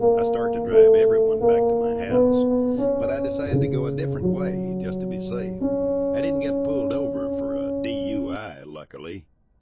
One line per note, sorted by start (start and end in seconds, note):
0.00 0.70 A#3
0.71 1.40 A3
1.40 2.10 A#3
2.10 2.77 B3
2.77 3.47 C#4
3.52 4.21 C#3
4.21 5.61 F#3
5.61 8.36 C#4